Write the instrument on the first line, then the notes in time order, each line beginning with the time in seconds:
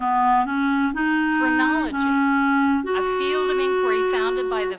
clarinet
0.00 B3
0.45 C#4
0.93 D#4
1.89 C#4
2.83 F#4